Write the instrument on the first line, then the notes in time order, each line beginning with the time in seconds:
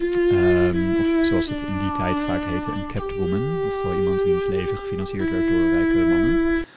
viola
0.00 F4
0.73 E4
1.47 D4
2.97 G4
5.19 E4